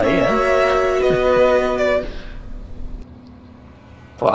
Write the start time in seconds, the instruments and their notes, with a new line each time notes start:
0.00 cello A#3, viola C#4, violin C#5 E5
0.27 viola F#4
0.99 cello B3, violin B4 D#5
1.77 violin D5